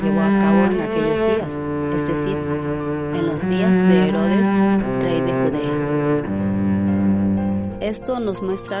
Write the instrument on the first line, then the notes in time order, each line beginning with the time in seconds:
cello
0.00 G3
0.71 A3
1.40 D3
3.41 F#3
4.08 G3
4.82 C3
5.52 D3
6.26 G2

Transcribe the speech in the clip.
llevó a cabo en aquellos días, es decir, en los días de Herodes, rey de Judea. Esto nos muestra